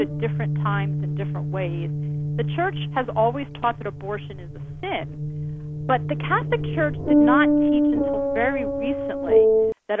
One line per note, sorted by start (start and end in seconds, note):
0.00 7.06 D3
7.07 7.95 D4
7.96 9.28 C#4
9.28 9.72 A3